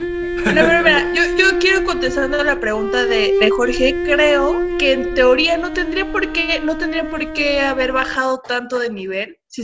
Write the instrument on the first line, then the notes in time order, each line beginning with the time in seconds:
viola
0.00 F4
2.74 G4
3.61 F4
5.46 D#4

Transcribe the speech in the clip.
No, pero mira, yo, yo quiero contestando la pregunta de, de Jorge, creo que en teoría no tendría por qué, no tendría por qué haber bajado tanto de nivel si